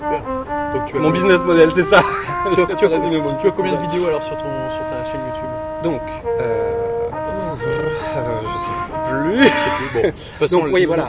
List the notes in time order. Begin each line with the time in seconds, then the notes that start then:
0.00 D4
0.23 C4
0.46 D4
0.94 C4
1.80 G4
2.26 F4
2.71 D#4
2.91 D4
3.13 D#4
3.56 D4
4.01 D#4
6.22 A#3
7.13 D#4
7.59 A#4
8.01 D#4
8.44 F4
8.91 D#4
9.36 D4